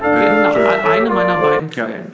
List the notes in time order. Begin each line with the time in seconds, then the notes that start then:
0.00 D4 A4 D5 F5
0.53 G3 A#4 E5
0.80 A3 A4 C#5
0.97 G4
1.08 A#3 F4 D5
1.38 A3 C5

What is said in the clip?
Äh, genau, eine meiner beiden Quellen.